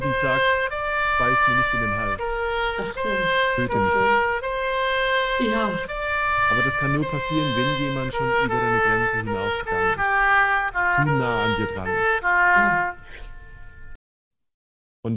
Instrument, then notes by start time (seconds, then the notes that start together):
oboe
0.00 C5
0.70 D5
2.19 A#4
2.95 C5
3.68 A#4
4.41 C5
5.88 D5
7.01 C5
8.12 A#4
8.48 A4
9.26 A#4
9.66 A4
9.97 G4
10.74 F4
11.05 A#4
11.84 A4
12.22 F4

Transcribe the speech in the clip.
die sagt, beiß mir nicht in den Hals. Ach so. Töte okay. mich nicht. Ja. Aber das kann nur passieren, wenn jemand schon über deine Grenze hinausgegangen ist zu nah an dir dran ist. Ja. Und